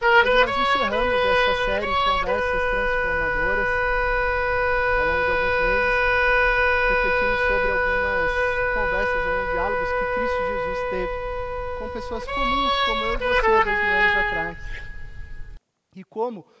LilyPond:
\new Staff \with { instrumentName = "oboe" } { \time 4/4 \tempo 4 = 132 ais'8 b'8 cis''4 b'2 | cis''4 b'2.~ | b'1~ | b'1~ |
b'1~ | b'1~ | b'2. cis''4~ | cis''4 b'8 a'8 gis'2 | }